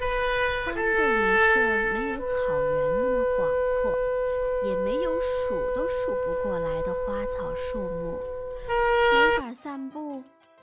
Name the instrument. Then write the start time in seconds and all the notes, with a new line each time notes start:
oboe
0.00 B4
0.75 A4
2.18 B4
8.68 A#4